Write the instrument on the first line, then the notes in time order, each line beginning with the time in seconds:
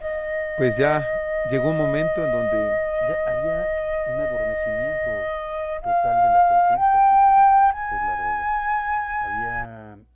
flute
0.00 D#5
5.81 F5
6.75 G5
7.72 G#5